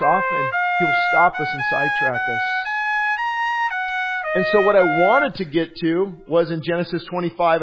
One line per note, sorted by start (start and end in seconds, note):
0.00 0.52 C5
0.52 1.31 F5
1.33 1.58 F#5
1.58 2.11 G#5
2.13 2.64 F#5
2.64 3.17 G#5
3.17 3.70 A#5
3.70 4.23 F#5
4.23 4.76 D#5
4.78 5.31 F5